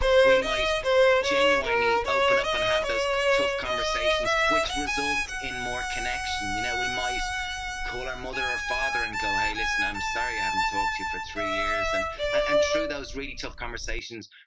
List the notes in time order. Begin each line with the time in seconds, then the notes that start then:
0.01 C5
0.42 D#5
0.83 C5
1.23 C#5
1.64 A#4
2.04 C#5
2.43 D#5
2.83 C#5
3.65 D#5
4.25 E5
4.68 F#5
4.86 G#5
5.28 F#5
8.32 G#5
9.12 A5
9.55 G#5
9.94 A5
11.35 E5
12.18 D5